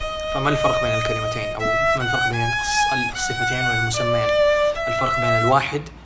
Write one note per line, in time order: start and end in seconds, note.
0.00 1.58 D#5
1.60 1.99 E5
2.00 2.32 F#5
2.32 3.11 G#5
3.14 3.93 F#5
3.93 4.72 D5
4.75 5.53 E5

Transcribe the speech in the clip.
فما الفرق بين الكلمتين أو ما الفرق بين الص- الصفتين والمسميين؟ الفرق بين الواحد